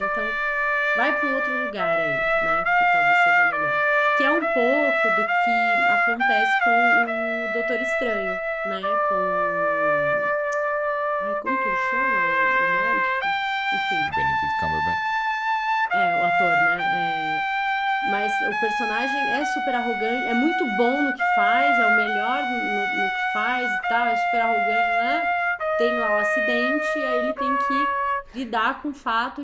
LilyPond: \new Staff \with { instrumentName = "trumpet" } { \time 4/4 \tempo 4 = 68 d''2 e''4 f''4 | d''4 e''4 f''4 g''8 f''8 | e''2 d''2~ | d''4 c''2 g''4 |
a''2 f''4 g''4~ | g''4 gis''4 fis''2 | f''4 fis''2 f''4~ | f''4 dis''2 cis''4 | }